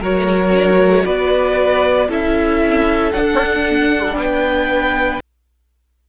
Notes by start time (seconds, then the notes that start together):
0.00 F#3 F#4 A#4 C#5
1.04 B3 B4 D5
2.08 C#4 E4 A4 E5
3.12 D4 F#5
4.16 B3 B4 G5